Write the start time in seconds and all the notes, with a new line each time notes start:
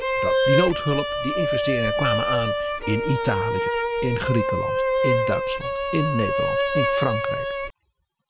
0.00 C5
0.71 D5
2.81 A#4
4.22 C5
5.60 C#5